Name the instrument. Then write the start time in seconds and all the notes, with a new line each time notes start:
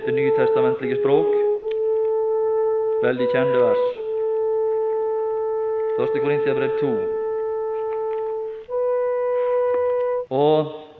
horn
0.00 A4
0.80 G#4
1.62 A4
3.15 B4
3.95 A4
8.68 B4